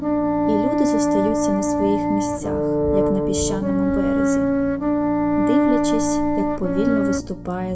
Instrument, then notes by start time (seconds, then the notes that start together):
bassoon
0.00 D4
2.40 D3
3.59 C#4
4.79 D4
6.62 C#4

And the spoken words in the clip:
і люди зостаються на своїх місцях, як на піщаному березі, дивлячись, як повільно виступає